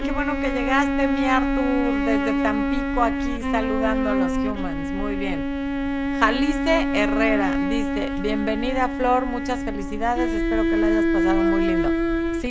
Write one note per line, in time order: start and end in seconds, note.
0.00 3.40 C#4
3.40 4.53 C4
4.55 10.15 C#4
10.15 12.42 E4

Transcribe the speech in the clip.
qué bueno que llegaste, mi Artur, desde Tampico aquí saludando a los humans. Muy bien. Jalice Herrera dice, bienvenida Flor, muchas felicidades, espero que la hayas pasado muy lindo. Sí,